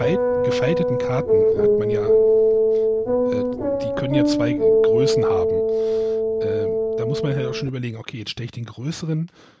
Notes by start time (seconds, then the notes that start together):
0.00 B3
1.26 A3
1.56 G#3
2.04 A3
3.06 B3
3.60 C#4
4.10 D4
4.58 A3